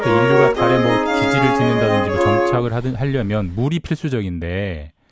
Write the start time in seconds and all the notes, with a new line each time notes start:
0.00 A#3 F4 A#4 C#5
0.26 F#4
0.53 C4 F4 G#4 D#5
0.83 D#4
1.05 C#4 F5
1.31 C#4
1.59 G#3 D#5
1.84 C4
2.08 C#3 F4 C#5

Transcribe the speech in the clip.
그러니까 인류가 달에 뭐 기지를 짓는다든지 뭐 정착을 하든 하려면 물이 필수적인데